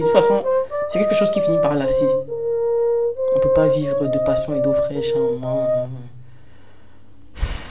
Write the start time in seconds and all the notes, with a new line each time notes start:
0.00 A#4
0.43 C5
0.70 D5
0.91 D#5
1.34 D5
1.81 C5
2.28 A#4
3.16 C5
3.80 C#5
4.03 D#5
4.48 D5
4.94 A#4
5.41 D#5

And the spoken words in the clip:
De toute façon, c'est quelque chose qui finit par lasser. On peut pas vivre de passion et d'eau fraîche à un moment. Euh,